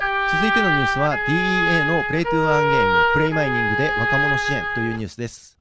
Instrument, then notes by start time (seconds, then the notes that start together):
oboe
0.00 G4
1.10 G#4
2.24 A#4
3.30 G#4